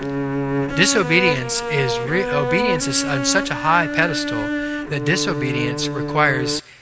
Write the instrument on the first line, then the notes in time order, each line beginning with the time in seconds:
cello
0.00 C#3
0.69 C#4
1.01 B3
1.37 A#3
2.10 B3
2.79 C#4
3.47 D4
4.87 D3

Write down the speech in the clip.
Disobedience is re- obedience is on such a high pedestal that disobedience requires